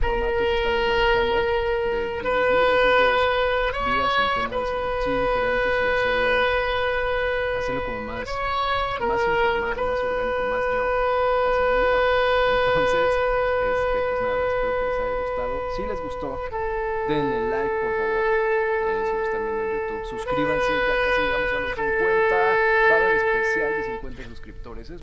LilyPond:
\new Staff \with { instrumentName = "oboe" } { \time 4/4 \tempo 4 = 80 ais'2. b'4~ | b'4 cis''4 b'2~ | b'2. cis''4 | ais'4 b'2.~ |
b'1~ | b'2 a'2~ | a'2. b'4~ | b'4 a'2. | }